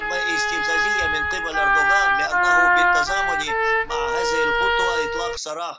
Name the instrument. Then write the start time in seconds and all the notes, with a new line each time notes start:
oboe
0.00 G#4
1.52 G4
2.30 F4
3.06 G4
3.46 A4
3.88 A#4